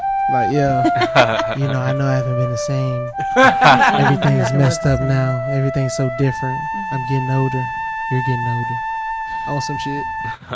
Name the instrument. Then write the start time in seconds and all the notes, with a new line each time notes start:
flute
0.00 G5
0.53 F5
1.04 E5
1.59 D5
3.11 G5
4.15 E5
6.22 A5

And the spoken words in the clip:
Like, yeah. you know, I know I haven't been the same. Everything's messed up now. Everything's so different. I'm getting older. You're getting older. On some shit.